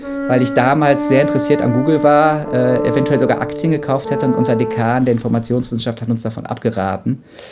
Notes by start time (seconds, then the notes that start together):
0.00 C#4
0.76 D4
2.42 D3
4.02 A3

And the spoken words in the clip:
weil ich damals sehr interessiert an Google war, äh, eventuell sogar Aktien gekauft hätte und unser Dekan der Informationswissenschaft hat uns davon abgeraten.